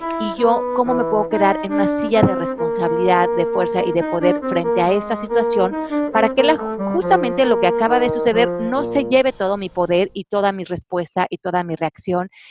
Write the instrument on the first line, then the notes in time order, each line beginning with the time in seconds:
bassoon
0.00 E4
0.37 B3
0.85 E3
1.30 D#4
1.68 D4
2.13 C4
2.56 A#3
3.99 D#4
4.19 D4
4.40 C4
4.62 A#3
4.85 G#3
5.28 A#3
5.70 D#4
5.89 D4
6.12 C4
6.36 A#3
6.56 A3
6.77 G3
7.00 F3
7.41 A#3
7.85 D#3
8.31 F3
8.73 A#2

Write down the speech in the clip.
y yo cómo me puedo quedar en una silla de responsabilidad, de fuerza y de poder frente a esta situación para que la, justamente lo que acaba de suceder no se lleve todo mi poder y toda mi respuesta y toda mi reacción